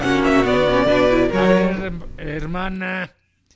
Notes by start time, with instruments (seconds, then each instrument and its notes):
0.00 cello A#3, viola C#4, violin F#4 F#5
0.24 violin E5
0.44 viola B3, cello B3, violin D5
0.69 viola C#4
0.86 cello B2, viola D4, violin B4
1.10 viola E4
1.28 cello F#3, viola F#4, violin A#4 C#5